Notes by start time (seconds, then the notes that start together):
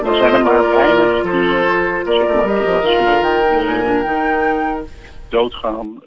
0.00 A3 F4 C5 D#5
0.43 A#3 A#4 D5
0.86 A#2
1.23 F3 A4 C5
2.05 A#3 A#4 D5
2.28 A3
2.42 G3 G4 D#5
2.65 F3
2.81 D#3 F4 F5
3.05 D3
3.21 D#3 G5
3.44 D#4
3.66 A#2 G#5
3.83 D4
4.01 D#3 D#4 G5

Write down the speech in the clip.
dan zijn er maar weinig die, zeg maar, totdat ze eh, doodgaan,